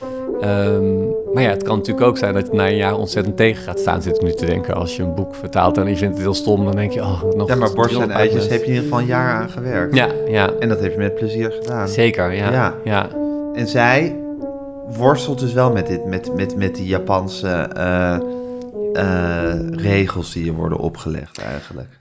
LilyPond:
\new Staff \with { instrumentName = "tuba" } { \time 4/4 \tempo 4 = 96 c'8 b8 a4 g4 c'8 b8 | a4 fis4 g8 a8 b4 | cis'4 d'4. cis'8 b8 a8 | g4 a4 d8 e8 fis8 d8 |
a1~ | a4 d'2 cis'4 | b4 ais4 b4 fis4~ | fis4 b4 gis4 e4 | }